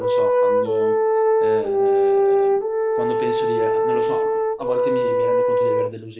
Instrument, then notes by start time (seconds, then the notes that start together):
horn
0.00 B4
0.65 A4
1.64 G4
2.61 A4
4.60 B4